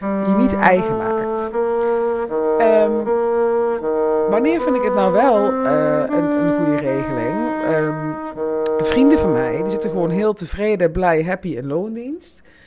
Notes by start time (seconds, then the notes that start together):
0.01 G3
0.74 A3
1.52 A#3
2.28 D#3
3.04 A#3
3.80 D#3
4.56 B3
5.32 C4
6.08 D4
6.85 D#4
8.34 D#3